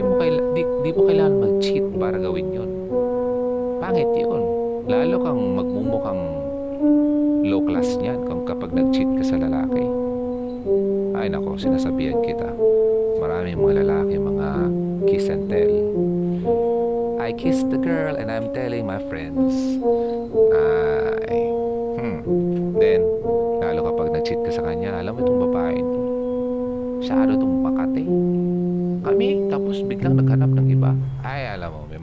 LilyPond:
\new Staff \with { instrumentName = "tuba" } { \time 4/4 \tempo 4 = 62 b4 g4 fis4 b4 | ais4 b4 cis'4 d'4 | b4 c'4 b4 g4 | c'8 ais8 a4 g4 f8 g8 |
gis8 f8 ais4 c'8 cis'4. | c'8 ais8 a4 ais4 f8 a8 | ais2 b2 | c'4 f4 g4 c4 | }